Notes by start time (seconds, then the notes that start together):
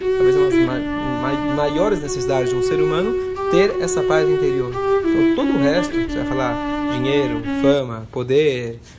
0.00 F#4
0.51 E4
0.69 D4
2.05 F#4
3.35 G4
3.70 F#4
4.73 G4
5.04 E4
5.40 C#4
5.73 D4
5.92 E4
6.08 D4
7.43 C#4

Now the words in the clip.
Talvez uma das maiores necessidades de um ser humano ter essa paz interior. Então, todo o resto, você vai falar dinheiro, fama, poder,